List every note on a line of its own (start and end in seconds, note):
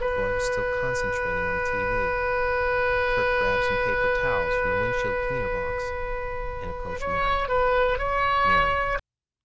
0.00 7.00 B4
7.00 7.48 C#5
7.48 7.98 B4
7.98 8.98 C#5